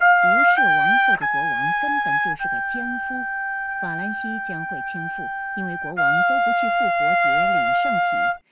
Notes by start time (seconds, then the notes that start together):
0.00 F5
0.56 G5
1.19 G#5
2.38 G5
5.96 F5